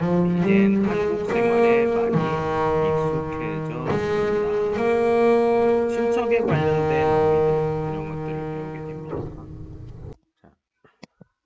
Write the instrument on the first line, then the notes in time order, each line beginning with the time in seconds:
double bass
0.00 F3
0.42 G3
0.86 G#3
1.32 A#3
2.14 D#3
3.90 G#3
4.76 A#3
6.51 D#3